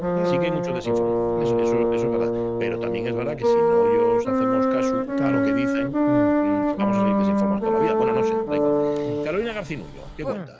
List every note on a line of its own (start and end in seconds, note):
0.00 0.83 F3
0.83 3.36 A#2
3.41 4.23 A#3
4.23 5.06 C4
5.06 5.90 C#4
5.92 6.76 D4
6.76 7.60 G3
7.60 8.44 A3
8.45 9.29 D3